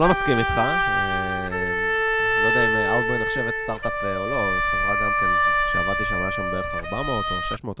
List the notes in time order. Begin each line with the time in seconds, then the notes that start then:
0.02 G4
1.50 A4
3.82 D5
6.83 D#5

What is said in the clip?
לא מסכים איתך. אה, לא יודע אם Outbrain נחשבת סטארט-אפ אה, או לא, חברה גם כן, כשעבדתי שם היה שם בערך 400 או 600